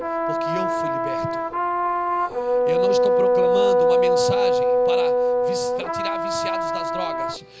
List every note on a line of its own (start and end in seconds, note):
0.00 1.52 E4
1.52 2.30 F4
2.33 5.83 B3
5.85 7.36 E4